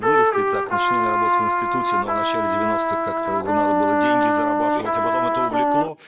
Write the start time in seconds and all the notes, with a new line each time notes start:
0.02 A4
0.32 G4
0.70 F4
2.07 E4
3.45 D4
4.85 E4
5.51 D4